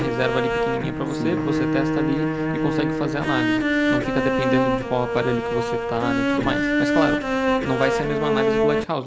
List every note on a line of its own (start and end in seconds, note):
0.00 0.80 A#3
0.82 3.22 D#3
3.23 3.61 D#4
3.61 4.01 D4
4.04 4.80 C4
4.80 6.00 A#3
6.01 6.41 C#4
6.44 7.21 D4
7.21 7.61 C4
7.64 8.03 A#3
8.03 8.83 A3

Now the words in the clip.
reserva ali pequenininha para você, Sim. você testa ali e consegue fazer a análise. Não fica dependendo de qual aparelho que você tá, nem tudo Isso. mais. Mas claro, não vai ser a mesma análise do Lighthouse.